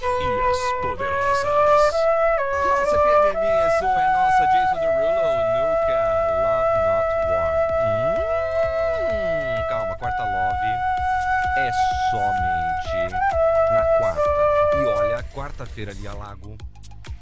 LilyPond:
\new Staff \with { instrumentName = "flute" } { \time 4/4 \tempo 4 = 126 b'2 cis''4 d''4 | e''4 cis''4 d''4 e''4 | fis''2 e''2~ | e''1~ |
e''1~ | e''4 fis''2.~ | fis''2. e''8 fis''16 g''16 | e''4.~ e''16 d''2~ d''16 | }